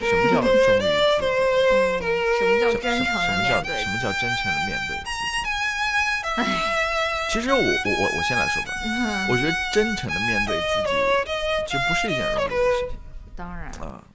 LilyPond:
\new Staff \with { instrumentName = "violin" } { \time 4/4 \tempo 4 = 149 ais'4 c''4 d''4 c''4~ | c''4 ais'2 f''4~ | f''4 g''2.~ | g''8 ais''4 gis''2 e''8~ |
e''2~ e''8 fis''4 gis''8~ | gis''4. fis''2~ fis''8~ | fis''4 gis''4 dis''4 cis''4 | dis''4 f''4 dis''8. cis''16 b'4 | }